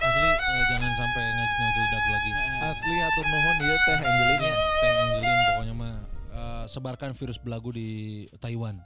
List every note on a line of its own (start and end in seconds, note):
0.00 0.38 E5
0.38 0.79 F#5
0.81 2.81 G#5
2.81 3.22 A5
3.23 3.60 G#5
3.60 4.00 F#5
4.03 4.39 F5
4.39 5.20 D#5
5.22 5.62 F5